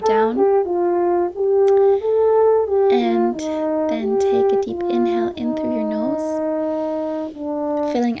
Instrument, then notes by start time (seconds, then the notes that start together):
horn
0.01 A4
0.35 G4
0.65 F4
1.35 G4
2.00 A4
2.67 G4
3.00 F4
3.32 D#4
3.99 G4
4.67 F4
5.33 D#4
7.34 D4